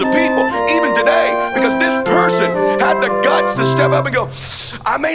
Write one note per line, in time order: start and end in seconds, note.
0.00 0.51 C4
0.00 0.49 D#4
0.00 0.52 C5
0.00 0.52 A5
0.49 1.54 A#3
0.49 1.51 F4
0.49 1.51 D5
0.49 1.03 A#5
1.05 2.05 G5
1.51 2.05 C4
1.51 2.05 E4
1.51 3.04 C5
2.05 2.55 F3
2.05 2.53 A4
2.05 2.30 F5
2.32 2.55 E5
2.53 3.54 G3
2.53 2.78 D4
2.53 2.81 D5
2.81 3.06 E4
2.81 3.06 C5
3.06 3.56 F4
3.06 3.56 B4
3.06 3.56 D5
3.54 4.05 C3
3.54 4.06 E4
3.54 4.07 G4
3.54 4.07 C5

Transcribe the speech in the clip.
of people, even today, because this person had the guts to step up and go, I may